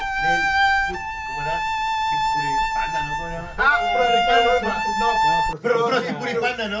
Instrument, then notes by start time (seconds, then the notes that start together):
violin
0.00 G5
0.93 A5
3.70 F5
4.62 A5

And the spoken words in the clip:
Del. put- ¿Cómo era? Pitpuripanda, ¿no? ¿Cómo se llama? Ah, prostipanda. No, no, Prostipuripanda, ¿no?